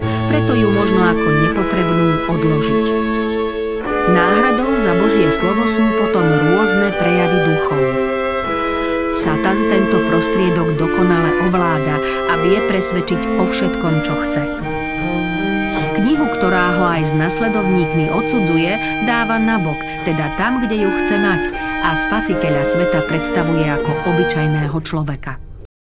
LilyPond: <<
  \new Staff \with { instrumentName = "oboe" } { \time 4/4 \tempo 4 = 78 cis''4. d''8 e''4 cis''4~ | cis''4 d''4 e''2 | f''4 g''4 e''2 | c''2 d''4 e''4~ |
e''4 f''2 g''4~ | g''4 f''4 g''2~ | g''2. gis''4 | g''4 f''2 g''4 | }
  \new Staff \with { instrumentName = "violin" } { \time 4/4 a'2 b'4 a'4~ | a'4 gis'4 a'4 cis''4 | d''2 c''4 b'4 | a'2~ a'8 b'8 c''4~ |
c''2 ais'2~ | ais'1~ | ais'1~ | ais'4 c''4 ais'2 | }
  \new Staff \with { instrumentName = "viola" } { \time 4/4 e'1~ | e'4 d'4 cis'8 e'8 a'4~ | a'4 g'2 e'4~ | e'2 f'4 g'4~ |
g'4 c'4 d'4 dis'4~ | dis'4. d'8 dis'2~ | dis'2. f'4 | dis'2 d'4 ais4 | }
  \new Staff \with { instrumentName = "double bass" } { \time 4/4 a,4 a4 gis4 a4~ | a4 b4 cis'4 a4 | d'4 b4 c'4 gis4 | a2 d'4 c'4 |
ais4 a4 ais4 dis8 f8 | g8 dis8 ais4 dis2~ | dis2 dis'4 d'4 | dis'4 gis4 ais4 dis4 | }
>>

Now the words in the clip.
Preto ju možno ako nepotrebnú odložiť. Náhradou za Božie slovo sú potom rôzne prejavy duchov– Satan tento prostriedok dokonale ovláda a vie presvedčiť o všetkom, čo chce. Knihu, ktorá ho aj s nasledovníkmi odsudzuje, dáva nabok, teda tam, kde ju chce mať a spasiteľa sveta predstavuje ako obyčajného človeka.